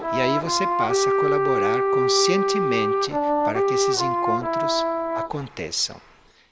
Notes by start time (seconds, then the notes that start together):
0.00 E4
0.44 F4
0.89 G4
3.10 D4
3.54 G4
3.98 F4
4.42 E4